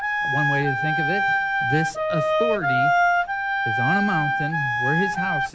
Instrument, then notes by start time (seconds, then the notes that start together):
clarinet
0.00 G#5
0.63 G5
1.94 D#5
2.61 F5
3.26 G5
4.50 G#5
5.14 G5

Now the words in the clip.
one way to think of it, this authority is on a mountain where his house